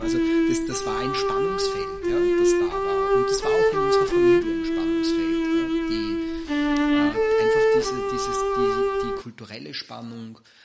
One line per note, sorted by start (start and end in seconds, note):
0.02 0.70 E4
0.70 2.02 G4
2.02 2.70 F4
2.71 3.39 G4
3.42 3.73 A4
3.73 4.07 G4
4.10 4.42 F4
4.42 6.46 E4
6.48 7.14 D4
7.14 7.82 A4
7.83 9.20 G4